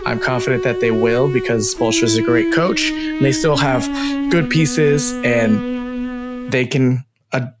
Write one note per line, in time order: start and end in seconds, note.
0.00 1.74 F#4
1.77 2.64 E4
2.65 3.51 D#4
3.51 4.38 C#4
4.38 6.53 B3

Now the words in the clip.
I'm confident that they will because Spoelstra is a great coach and they still have good pieces and they can uh,